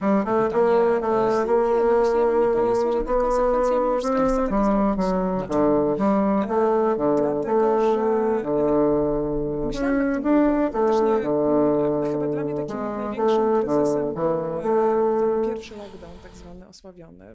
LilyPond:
\new Staff \with { instrumentName = "bassoon" } { \time 4/4 \tempo 4 = 123 g8 a8 ais4 a4 ais4~ | ais2~ ais16 b4.~ b16~ | b16 c'4 g4 fis4 d8.~ | d16 g4 a4 d4 a8.~ |
a4~ a16 d2~ d8. | cis'4 d'4 a4 d4~ | d2 gis4 a4 | d4 e4 a2 | }